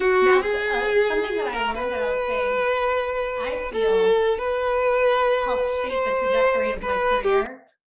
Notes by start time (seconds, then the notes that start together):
0.00 F#4
0.42 G#4
1.52 A#4
1.75 B4
3.72 A4
4.38 B4
5.89 C5
6.82 B4
7.23 G4